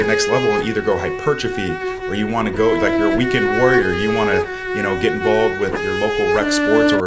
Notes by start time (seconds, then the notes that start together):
0.01 G#4
0.62 F#4
2.56 E4
3.21 F#4
3.82 G#4
4.44 F#4
5.75 G#4
6.38 D4